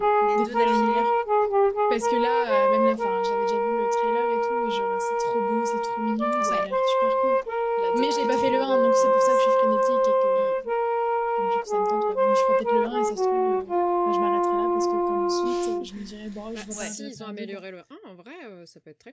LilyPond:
\new Staff \with { instrumentName = "saxophone" } { \time 4/4 \tempo 4 = 121 gis'4 ais'4. gis'8 g'8 gis'8 | ais'4 c''4 ais'2~ | ais'1~ | ais'8 d''4 c''4. ais'4~ |
ais'4. c''2~ c''8~ | c''4. ais'2 gis'8~ | gis'8 c''4 ais'8 gis'8 fis'4 f'8~ | f'1 | }